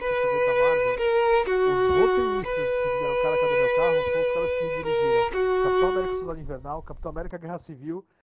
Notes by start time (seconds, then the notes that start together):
0.00 B4
0.97 A#4
1.46 F#4
2.44 B4
4.83 A#4
5.33 F#4